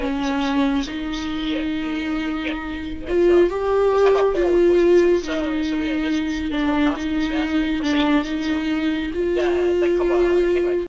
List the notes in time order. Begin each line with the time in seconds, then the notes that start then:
0.00 C#4
0.87 D#4
3.08 F4
3.50 G4
4.35 F4
5.22 D#4
6.51 D4
6.96 D#4
7.82 D4
8.24 D#4
9.13 F4